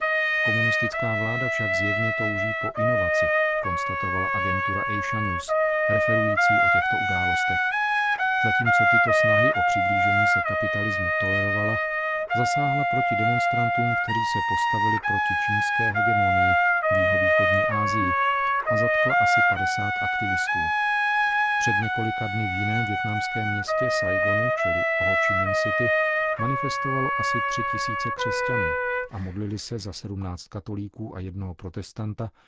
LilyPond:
\new Staff \with { instrumentName = "trumpet" } { \time 4/4 \tempo 4 = 66 dis''4 e''2 dis''4 | cis''2 dis''4 f''8 fis''8~ | fis''8 gis''8 fis''8 f''8 dis''8 f''4 dis''8~ | dis''4. f''2 ais''8~ |
ais''8 gis''4 f''4 dis''4 cis''8~ | cis''8 dis''8 f''8 fis''4 gis''4. | fis''2 dis''4 e''4 | dis''4 cis''2 b'4 | }